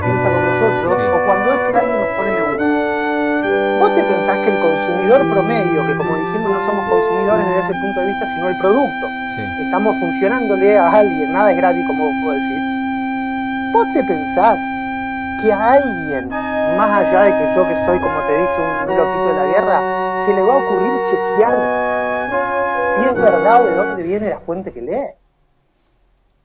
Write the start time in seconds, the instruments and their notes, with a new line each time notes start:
0.00 tuba B2, trombone D4, horn F#4, trumpet B4
0.85 tuba B3, trombone F#4, horn B4, trumpet D5
1.72 tuba C#4, trombone E4, trumpet E5
2.15 horn A4
2.57 tuba D4, trombone D4, trumpet F#5
3.42 tuba G3, horn B4, trumpet G5
5.13 tuba E3, trombone G4, horn C5
5.99 tuba F3, trumpet A5
6.43 tuba G3, trombone F4
6.87 tuba A3
7.31 tuba F3
7.71 tuba C4, trombone E4, trumpet G5
16.30 trombone D#4, horn D#5, trumpet G#5
18.01 tuba C#4, trombone F4, horn C#5
18.86 tuba F#3, trombone F#4, trumpet A#5
20.57 horn A#4
21.42 tuba B3, horn D#5, trumpet G#5
22.27 tuba C#4, trombone F4, horn C#5
22.74 horn B4
23.14 tuba F#3, trombone C#4, horn A#4, trumpet F#5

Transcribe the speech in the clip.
piensa como nosotros o cuando ese alguien nos pone me gusta. ¿Vos te pensás que el consumidor promedio, que como dijimos no somos consumidores desde ese punto de vista, sino el producto, estamos funcionándole a alguien, nada es gratis como vos decís, ¿vos te pensás que a alguien, más allá de que yo que soy, como te dije, un loquito de la guerra, se le va a ocurrir chequear si es verdad o de dónde viene la fuente que lee.